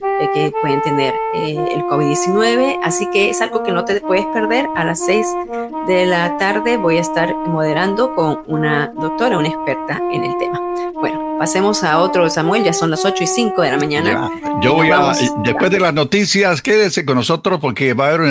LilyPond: \new Staff \with { instrumentName = "saxophone" } { \time 4/4 \tempo 4 = 121 g'4 a'2 f'4~ | f'2. ais4 | dis'2 f'4 ais8 dis'8~ | dis'8 d'8 dis'2.~ |
dis'4 ais4 dis'2 | f'2 dis'2 | d'4 g'4 fis'2 | e'4 d'2. | }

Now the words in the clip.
eh, que pueden tener eh, el COVID-19. Así que es algo que no te puedes perder. A las 6 de la tarde voy a estar moderando con una doctora, una experta en el tema. Bueno, pasemos a otro, Samuel, ya son las 8 y 5 de la mañana. yo voy a, después de las noticias, quédese con nosotros porque va a haber una